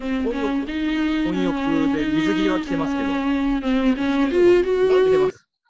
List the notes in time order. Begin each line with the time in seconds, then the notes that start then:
0.00 C4
0.32 C#4
0.67 D#4
1.33 C#4
1.98 D#4
2.66 C#4
3.61 C4
3.97 C#4
4.30 F4
4.63 F#4